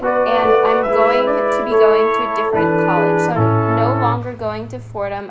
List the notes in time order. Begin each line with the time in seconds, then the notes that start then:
0.00 B3 F#4 B4 D5
0.43 A3
0.82 G#3 E4 E5
1.26 D5
1.68 A3 A4 C#5
2.52 E3 D4 B4
2.94 G#4
3.32 A2 C#4 E4 A4